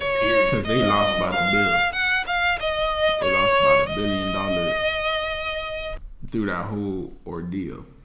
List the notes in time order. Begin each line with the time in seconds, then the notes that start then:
0.00 C#5
0.64 D#5
1.31 F5
1.92 F#5
2.26 F5
2.60 D#5
3.22 C#5
3.86 D#5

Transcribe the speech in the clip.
Period. Because they But lost don't by the bill. They lost about a billion dollar through that whole ordeal.